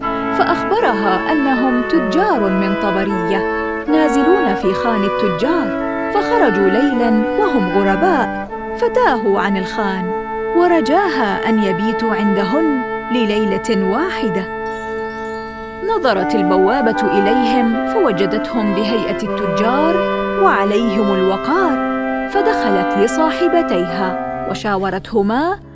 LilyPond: <<
  \new Staff \with { instrumentName = "flute" } { \time 4/4 \tempo 4 = 78 a'4 cis''4 dis''4 e''4 | cis''4 fis''4 d''4 e''4 | fis''2 g''4 e''4~ | e''1~ |
e''1~ | e''4 fis''4 g''4 e''4~ | e''4 d''2 e''4~ | e''4 f''4 e''2 | }
  \new Staff \with { instrumentName = "oboe" } { \time 4/4 e'4 a'2 b'4 | a'4 cis''4 b'4. a'8~ | a'4 b'2 a'4~ | a'1~ |
a'1~ | a'2 g'2 | c''4 b'2 c''4 | g'1 | }
  \new Staff \with { instrumentName = "clarinet" } { \time 4/4 cis'4 e'4 fis'4 e'4~ | e'4 cis'4 fis'4 e'4 | d'2. cis'4~ | cis'1~ |
cis'1~ | cis'4 d'2 c'8 d'8 | e'8 f'8 g'2. | c'4 d'4 c'4 b4 | }
  \new Staff \with { instrumentName = "bassoon" } { \time 4/4 a,4 a4 gis8 fis8 gis4 | a4 ais4 b4 cis'4 | d'8 cis'8 b4 g4 a4~ | a1~ |
a1~ | a4 d'4 b4 c'4 | c4 g2 c4 | c'4 b4 c'4 c4 | }
>>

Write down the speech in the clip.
فأخبرها أنهم تجار من طبرية نازلون في خان التجار فخرجوا ليلا وهم غرباء فتاهوا عن الخان ورجاها أن يبيتوا عندهن لليلة واحدة. نظرت البوابة إليهم فوجدتهم بهيئة التجار وعليهم الوقار فدخلت لصاحبتيها وشاورتهما